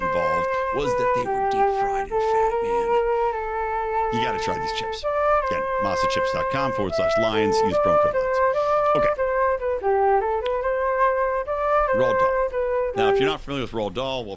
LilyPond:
\new Staff \with { instrumentName = "flute" } { \time 4/4 \tempo 4 = 144 c''2 b'4 g'4~ | g'4 a'4 ais'2 | a'1 | d''4 c''2.~ |
c''8 e''4 a'4 d''4 c''8~ | c''8 d''4. c''4 b'8 g'8~ | g'8 a'8 b'8 c''2 d''8~ | d''8 c''4. b'4 g'4 | }